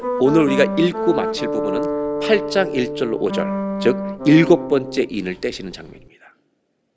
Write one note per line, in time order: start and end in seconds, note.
0.00 0.23 B3
0.23 0.45 A3
0.45 0.90 G3
0.91 1.35 A3
1.35 3.26 D3
3.27 4.17 G3
4.17 5.07 C3